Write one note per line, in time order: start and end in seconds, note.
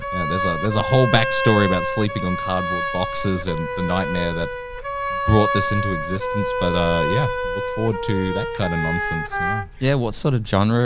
0.00 0.69 C#5
0.69 2.07 C5
2.07 3.45 C#5
3.46 4.82 B4
4.82 6.19 C#5
6.19 7.91 B4
7.91 8.60 A#4
8.60 9.29 G#4
9.30 9.65 G4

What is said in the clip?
yeah. There's a there's a whole backstory about sleeping on cardboard boxes and the nightmare that brought this into existence. But uh, yeah, look forward to that kind of nonsense. Yeah. Yeah, what sort of genre